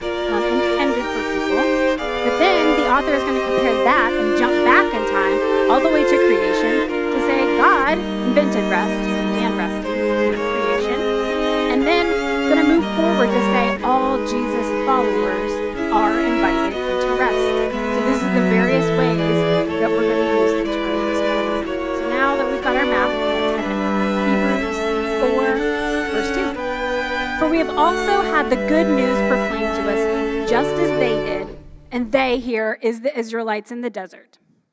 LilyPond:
<<
  \new Staff \with { instrumentName = "violin" } { \time 4/4 \tempo 4 = 61 d''4 g''4 f''4 dis''4 | d''4 c''2 ais'4 | dis''2 c''8 cis''8 dis''4 | f''4 dis''8 cis''8 b'2 |
e''4 dis''4 e''4. d''8 | cis''4 d''4 cis''4 d''4 | e''2 fis''4 g''4 | fis''4 e''2 d''4 | }
  \new Staff \with { instrumentName = "violin" } { \time 4/4 ais'4. c''8 d''4 c''4~ | c''8 ais'4 a'16 g'16 a'4 f'4 | dis'2. gis'4~ | gis'4 ais'4 gis'2~ |
gis'8 ais'8 b'2 a'8 gis'8 | a'4 b'4 fis'2 | b'4 a'2 b'4 | fis'4 b'4 a'2 | }
  \new Staff \with { instrumentName = "viola" } { \time 4/4 f'4 g'4 gis'4 g'4 | f'4 g'4 f'8 dis'8 d'4 | ais2 gis4. dis'8 | cis'4 ais4 dis'2 |
e'4 fis'4 b4 e'4~ | e'2. d'4~ | d'4 cis'4 d'2~ | d'2 cis'4 fis'4 | }
  \new Staff \with { instrumentName = "cello" } { \time 4/4 ais4 dis'4 b4 c'4 | d'4 dis'4 f'4 ais4 | g2 gis8 ais8 c'4 | cis'4 g4 gis2 |
cis'4 b8 a8 gis8 fis8 e4 | a4 gis4 ais4 b8 a8 | g4 a4 d'8 cis'8 b4 | a4 g4 a4 d4 | }
>>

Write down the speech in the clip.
um, intended for people. But then the author is going to compare that and jump back in time all the way to creation to say God invented rest and began resting in creation. And then going to move forward to say all Jesus followers are invited into rest. So this is the various ways that we're going to use the term this morning. So now that we've got our map, let's head in. Hebrews 4, verse 2. For we have also had the good news proclaimed to us, just as they did, and they here is the Israelites in the desert.